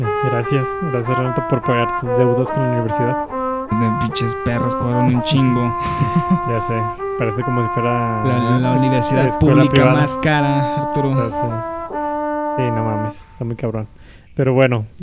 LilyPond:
\new Staff \with { instrumentName = "trombone" } { \time 4/4 \tempo 4 = 146 gis'4 g'4. f'8 e'4 | f'4 b4 dis'4 d'4 | c'4 f'4 g'4 c'4 | d'8 dis'8 f'2.~ |
f'4 g'4 f'2~ | f'4 d'2 c'4~ | c'4 d'2 c'8 d'8 | e'4 d'2. | }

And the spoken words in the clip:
gracias. Gracias, Renato, por pagar tus deudas con la universidad. De pinches perros cobraron un chingo. Ya sé. Parece como si fuera... La, universidad pública privada. más cara, Arturo. Ya sé. Sí, no mames. Está muy cabrón. Pero bueno,